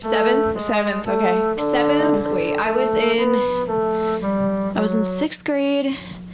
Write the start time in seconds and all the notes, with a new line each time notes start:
0.03 A3
0.54 G#3
1.05 A3
1.56 D3
2.63 A3
3.16 B3
3.66 A3
4.21 G3
4.73 F#3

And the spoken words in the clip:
Seventh, Seventh. Okay. seventh. Wait, I was in. I was in sixth grade.